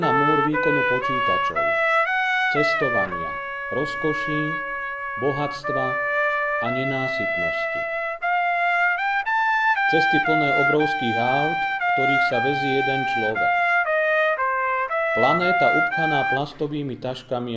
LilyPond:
\new Staff \with { instrumentName = "trumpet" } { \time 4/4 \tempo 4 = 117 a'4 b'4 cis''4 e''4 | fis''4 e''8 d''8 cis''2~ | cis''2. d''4~ | d''4 e''2. |
f''4. g''8 a''4 g''4 | f''4 g''2 f''4 | g''2 f''4 dis''4 | c''4 e''4 f''4 g''4 | }